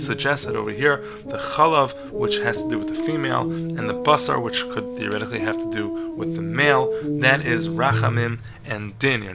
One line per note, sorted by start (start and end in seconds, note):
0.00 0.42 C#3
0.43 1.25 G#3
1.25 2.09 C#4
2.12 2.54 G#3
2.55 2.95 D#4
2.95 3.37 E4
3.37 3.79 E3
3.79 5.36 B3
5.37 6.17 E4
6.17 6.59 E3
6.62 7.01 A3
7.01 7.42 D3
7.45 7.87 E3
7.88 8.30 A2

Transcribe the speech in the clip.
suggests that over here, the chalav, which has to do with the female, and the basar, which could theoretically have to do with the male, that is rachamim and din. You're